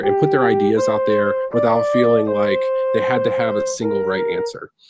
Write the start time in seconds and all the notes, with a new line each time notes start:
0.01 G4
0.75 C5
1.52 D5
2.26 C5
3.80 A#4